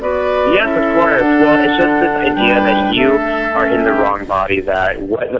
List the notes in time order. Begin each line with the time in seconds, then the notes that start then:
0.00 B3 F#4 B4 D5
0.58 C#4 E4 A4 E5
1.17 D4 F#5
1.77 D3
2.34 G3 B4 G5
2.94 A3 A4 E5
3.52 C#4
3.83 G4